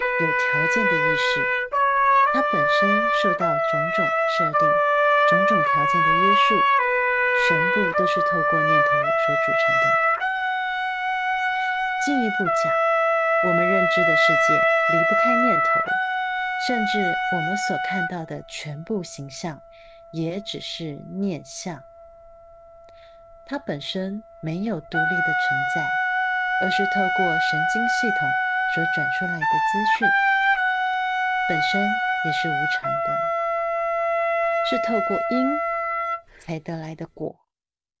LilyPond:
\new Staff \with { instrumentName = "trumpet" } { \time 4/4 \tempo 4 = 53 b'4. cis''8 d''4 e''4 | d''4 cis''4 b'4 d''4 | e''4 fis''2 e''4~ | e''2 fis''2 |
e''1~ | e''2 fis''2~ | fis''2 a''8 g''8 fis''4~ | fis''4 e''2. | }